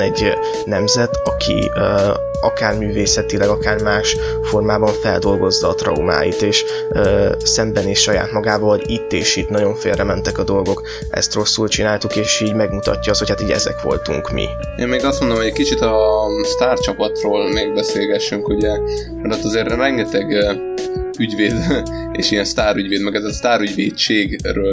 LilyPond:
\new Staff \with { instrumentName = "horn" } { \time 4/4 \tempo 4 = 85 a'4 b'8 cis''8 d''4 cis''4 | a'1~ | a'1~ | a'1~ |
a'4 d''2.~ | d''4 cis''4 a'4 b'4 | a'2 gis'4 e'4~ | e'4 fis'4 e'2 | }